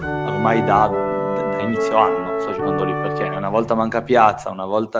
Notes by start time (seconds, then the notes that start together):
0.00 D3 D4 F#4 F#5
0.86 G3 B4 E5
1.71 A3 C#4 A4
2.57 D3 F#4 D5